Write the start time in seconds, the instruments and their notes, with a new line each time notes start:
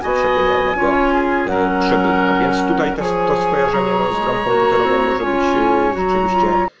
0.00 bassoon B3, clarinet F#4, oboe D#5, flute G#5
0.74 bassoon C#4, clarinet F4, oboe C#5
1.13 oboe G#4
1.46 bassoon F#3, clarinet C#4, oboe A#4, flute F#5
2.97 bassoon F3, clarinet G#4, oboe C#5, flute G#5
3.71 bassoon F#3, flute A#5
4.11 bassoon G#3
4.45 bassoon A#3, clarinet F#4
4.82 bassoon C4
5.20 bassoon C#4, clarinet F4, flute G#5
5.91 bassoon F#3, clarinet F#4, flute A#5
6.30 clarinet F4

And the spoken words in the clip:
zawsze genialnego, e, przebywa. Więc tutaj też to skojarzenie no, z grą komputerową może być e, rzeczywiście